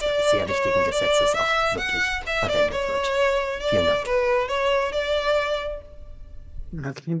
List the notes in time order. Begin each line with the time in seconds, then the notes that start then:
0.00 D5
0.47 C#5
0.91 D5
1.34 E5
1.77 F#5
2.26 E5
2.48 D5
2.71 C#5
3.60 D5
4.05 B4
4.48 C#5
4.92 D5